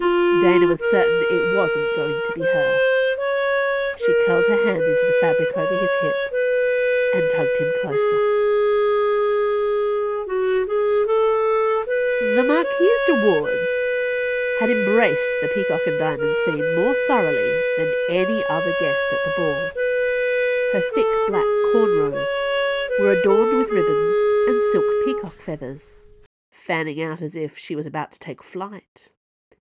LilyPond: \new Staff \with { instrumentName = "clarinet" } { \time 4/4 \tempo 4 = 76 f'4 ais'2 c''4 | cis''4 ais'4 b'4 cis''4 | b'2 gis'2~ | gis'4 fis'8 gis'8 a'4 b'4 |
cis''4 b'2.~ | b'8 ais'8 b'2 cis''4~ | cis''4 b'4. a'8 gis'4 | cis''4 b'8 a'8 gis'2 | }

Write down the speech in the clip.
Dana was certain it wasn't going to be her. She curled her hand into the fabric over his hip and tugged him closer. The Marquise de Wardes had embraced the peacock and diamonds theme more thoroughly than any other guest at the ball. Her thick black cornrows were adorned with ribbons and silk peacock feathers, fanning out as if she was about to take flight.